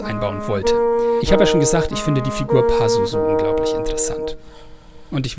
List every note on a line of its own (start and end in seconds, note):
0.00 0.61 G#3
0.61 1.23 A#3
1.25 1.87 D#3
1.90 2.47 G#3
2.47 3.08 A#3
3.10 4.34 D#3